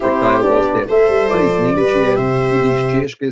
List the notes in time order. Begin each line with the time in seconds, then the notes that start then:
0.00 C4 E4 G4 C5
0.42 B3 D4 D5
0.88 A3 A4 C5 E5
1.08 G3
1.28 F3 D5
1.75 G3 G4 B4
2.15 C3 C5 E5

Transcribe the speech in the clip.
prihajajo gostje, pa iz Nemčije, tudi iz Češke